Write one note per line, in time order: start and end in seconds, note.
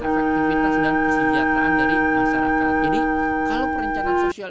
0.00 4.32 D#3
0.00 4.02 D#4
0.00 4.32 A#4
0.00 4.32 G5
4.03 4.32 F4